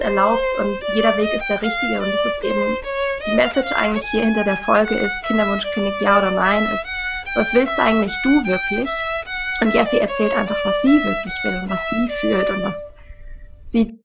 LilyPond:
\new Staff \with { instrumentName = "violin" } { \time 4/4 \tempo 4 = 149 c''2 d''4 dis''8 g''8 | f''4 d''4 c''4 cis''4 | dis''8 f''16 fis''16 f''8. cis''16 gis''2 | fis''4 e''4 d''2 |
e''4 fis''4 g''4 e''4 | fis''4 g''4 e''4 fis''4 | e''8 d''8 cis''4 d''4 e''4 | fis''4 e''4 d''2 | }